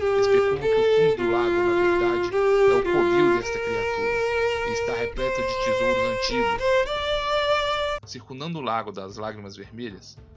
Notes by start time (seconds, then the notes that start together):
0.00 G4
0.61 A4
1.18 F4
2.31 G4
2.85 F4
3.41 A#4
5.17 C5
6.30 A#4
6.58 C5
6.85 D5